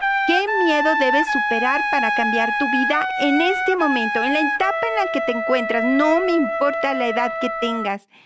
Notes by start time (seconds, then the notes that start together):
0.00 G5
0.46 A5
1.26 G#5
2.92 F#5
3.78 G#5
4.59 E5